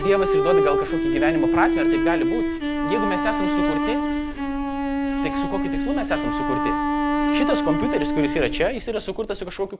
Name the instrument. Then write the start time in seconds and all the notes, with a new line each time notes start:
viola
0.00 G4
0.88 E4
2.60 D4
4.36 C#4
6.08 D4